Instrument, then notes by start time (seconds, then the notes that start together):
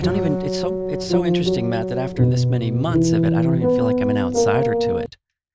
tuba
0.01 F#3
1.09 F3
1.44 F#3
2.18 B2
2.89 E3
3.61 B3
4.34 A#3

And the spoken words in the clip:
I, don't even. It's so it's so interesting, Matt, that after this many months of it, I don't even feel like I'm an outsider to it.